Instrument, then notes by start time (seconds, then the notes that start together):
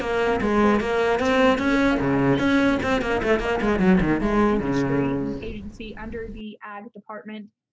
cello
0.00 A#3
0.41 G#3
0.80 A#3
1.19 C4
1.58 C#4
2.00 C#3
2.38 C#4
2.82 C4
3.01 A#3
3.23 A3
3.39 A#3
3.61 G#3
3.79 F#3
4.01 D#3
4.20 G#3
4.60 C#3